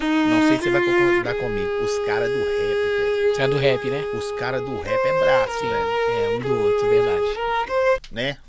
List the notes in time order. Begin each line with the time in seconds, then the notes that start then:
0.00 D#4
0.61 F4
1.25 G#4
4.86 C5
5.46 A#4
6.42 G#4
7.35 A#4
7.68 C5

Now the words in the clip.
Não sei se você vai concordar comigo. Os caras do rap, velho. Você é do rap, né? Os caras do rap é braço, Sim, velho. é um do outro, verdade. Né?